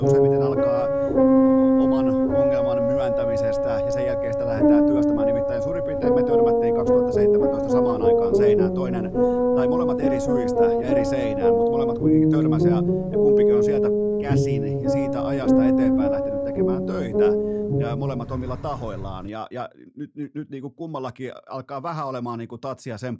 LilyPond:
\new Staff \with { instrumentName = "tuba" } { \time 4/4 \tempo 4 = 105 cis4 cis'4 c'2 | cis'1 | d'4 cis'4. b8 ais4 | b8 gis8 cis'8 b8 ais8 gis8 fis4 |
b4. cis'8 b8 ais8 cis'4 | ais4 dis4 f8 fis8 gis4~ | gis4 cis4 cis'4 c'4 | cis'4 fis4 gis4 cis4 | }